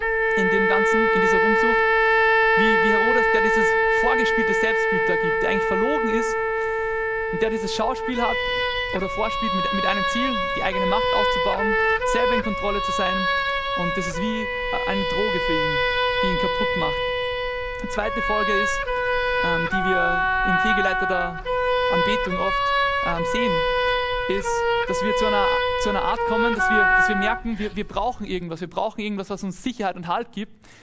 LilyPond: \new Staff \with { instrumentName = "oboe" } { \time 4/4 \tempo 4 = 70 a'1~ | a'1~ | a'4. b'4 cis''4.~ | cis''8 b'4 a'8 b'8 cis''4.~ |
cis''8 b'2.~ b'8~ | b'4 cis''4 b'4 fis'4~ | fis'4 b'4 cis''4 b'4~ | b'8 ais'8 b'4. ais'8 fis'4 | }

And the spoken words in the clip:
in dem Ganzen, in dieser Ruhmsucht. Wie, wie Herodes, der dieses vorgespielte Selbstbild da gibt, der eigentlich verlogen ist und der dieses Schauspiel hat oder vorspielt mit, mit einem Ziel, die eigene Macht auszubauen, selber in Kontrolle zu sein. Und das ist wie äh, eine Droge für ihn, die ihn kaputt macht. Die zweite Folge ist, ähm, die wir in fehlgeleiteter Anbetung oft ähm, sehen, ist, dass wir zu einer, zu einer Art kommen, dass wir, dass wir merken, wir, wir brauchen irgendwas, wir brauchen irgendwas, was uns Sicherheit und Halt gibt